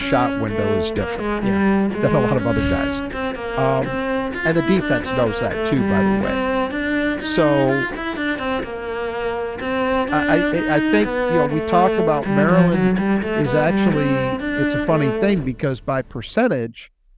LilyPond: \new Staff \with { instrumentName = "cello" } { \time 4/4 \tempo 4 = 125 cis'4 a4 ais8 gis8 g4 | gis4 cis'4. c'8 ais4 | c'4 f'8 e'8 d'8 c'8 ais8 a8 | g4 c'4 d'4 dis'4 |
f'8 e'8 d'8 c'8 ais2 | c'4 d'4 dis'4 b4 | a4. g8 f8 fis8 g8 a8 | b8 g8 c'4 d'4 a4 | }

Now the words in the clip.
shot window is different. Yeah. Than a lot of other guys. Um, and the defense knows that too, by the way. So I, I I think, you know, we talked about Maryland is actually it's a funny thing because by percentage,